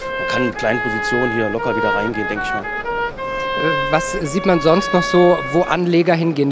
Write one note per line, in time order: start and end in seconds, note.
0.00 0.53 C5
0.54 1.57 G#4
1.57 2.10 A#4
2.12 2.35 G#4
2.35 2.61 F#4
2.62 2.84 G#4
2.84 3.10 A#4
3.17 4.22 C5
4.23 5.77 C#5